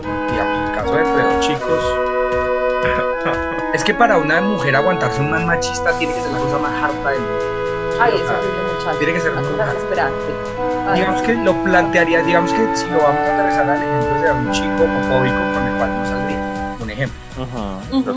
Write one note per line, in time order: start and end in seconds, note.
0.00 0.81 G#3
0.00 0.78 D#4
0.00 0.81 B4
0.00 0.80 G#5
0.79 1.59 A#3
0.79 1.57 C#4
0.79 1.59 C#5
0.79 1.58 F#5
1.58 3.14 B3
1.58 3.14 F#4
1.58 3.90 B4
1.58 3.11 D#5
3.11 6.25 E4
3.11 3.54 E4
3.11 4.67 G#5
3.55 3.92 D#4
3.90 4.29 C#4
3.90 5.46 C#5
4.29 4.68 B3
4.70 5.48 A3
4.70 7.04 F#5
5.47 7.04 B3
5.47 12.09 B4
6.25 7.03 D#4
7.03 9.76 E3
7.03 10.54 G#4
7.03 10.54 E5
9.76 10.54 G#3
10.54 11.32 B3
10.54 11.31 D#4
10.54 11.32 F#5
11.31 12.87 E4
11.31 12.09 E4
11.31 12.09 G#5
12.09 12.87 C#4
12.09 14.44 A4
12.09 12.87 A5
12.87 13.65 D4
12.87 16.79 D4
12.87 13.28 F#5
13.28 13.66 G5
13.65 14.43 D3
13.65 14.44 A5
14.43 16.77 G3
14.43 16.78 B4
14.43 16.80 G5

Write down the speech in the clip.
digamos, el caso de entre dos chicos. Es que para una mujer aguantarse un man machista tiene que ser la cosa más harta del mundo. Ay, es sea, horrible, muchacho. tiene que ser muy desesperante. Ay, digamos sí. que lo plantearía, digamos que si lo vamos a aterrizar al ejemplo de un chico homofóbico con el cual no saldría, un ejemplo. Ujú, Ujú.